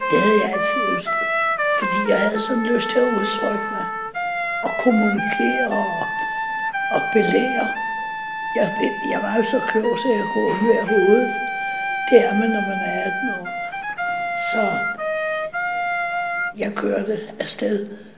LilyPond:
\new Staff \with { instrumentName = "trumpet" } { \time 4/4 \tempo 4 = 116 c''4 d''4 e''4 d''8 c''8 | ais'8 a'2.~ a'8 | f''4 e''8 f''8 g''4 a''4~ | a''4 g''2 a''4~ |
a''2. ais''4~ | ais''4 g''2.~ | g''2 f''8 g''16 gis''16 f''4~ | f''4 dis''4 f''2 | }